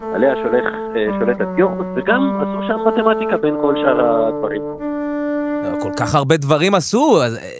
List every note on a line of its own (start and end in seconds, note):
0.00 1.02 A3
1.05 1.37 G3
1.37 2.05 F#3
2.05 2.73 G3
2.74 3.41 A3
3.41 4.77 D3
4.77 6.14 D4